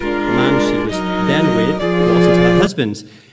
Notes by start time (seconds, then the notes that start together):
0.00 G#3 D4 F4 A#4
0.87 F#3 D#4 A#4 D#5
1.78 F3 F4 G#4 D5